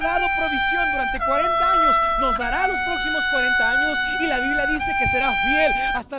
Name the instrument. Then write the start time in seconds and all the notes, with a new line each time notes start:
oboe
0.00 G5
1.19 E5
2.39 F#5
4.79 G5